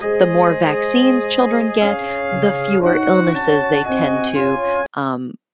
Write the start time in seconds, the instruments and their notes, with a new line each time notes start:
0.00 tuba G#3, trombone G#4, horn C5, trumpet D#5
1.79 tuba C#4, horn C#5, trumpet F5
2.32 tuba C#3
2.82 tuba D#4, trombone F#4, trumpet F#5
3.07 horn C5
3.32 tuba C#4, horn C#5, trumpet A5
3.82 tuba C4, horn D#5, trumpet G#5
4.34 tuba C#4, trombone F4, horn C#5